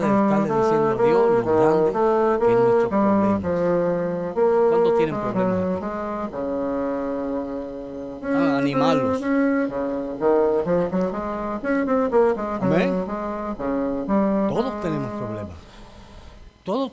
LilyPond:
\new Staff \with { instrumentName = "bassoon" } { \time 4/4 \tempo 4 = 124 g4 a4 ais4 dis4 | a4 ais4 g4 f4~ | f4 ais4. gis8 fis4 | gis4 cis2.~ |
cis4 cis'4 c'4 cis'4 | cis4 dis4 f8 fis8 gis4 | cis'8 c'8 ais8 gis8 fis4 gis4 | cis4 g4 gis2 | }